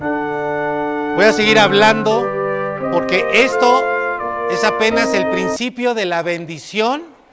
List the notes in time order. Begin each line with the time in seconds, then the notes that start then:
0.00 D4 A4 F#5
1.42 D3 C4
2.09 G3 G4 B4 D5
2.78 C4 C5 D#5
3.14 A#3
3.47 A3 F4 F5
4.18 A#3 A#4 D5
4.89 C4 D#4 D#5
5.23 A4